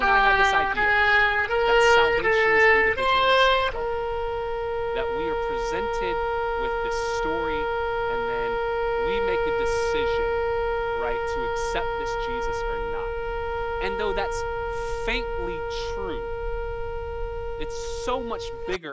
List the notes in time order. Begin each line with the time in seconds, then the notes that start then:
0.00 G4
0.75 G#4
1.48 A#4
2.23 A4
2.96 C5
3.73 A#4